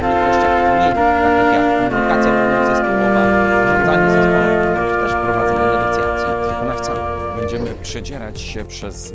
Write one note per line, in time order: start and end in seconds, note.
0.00 0.96 C4
0.00 0.95 F4
0.00 0.95 A4
0.00 1.91 F5
0.95 1.89 A#3
0.95 1.91 D4
0.95 1.90 A#4
1.89 2.84 A3
1.89 2.85 C4
1.89 7.62 F4
1.89 2.82 D#5
2.82 3.80 G3
2.82 3.80 A#3
2.82 3.77 D5
3.80 4.74 F3
3.80 4.75 A3
3.80 4.74 D#5
4.74 7.60 A#3
4.74 7.60 D5
4.80 7.66 A#3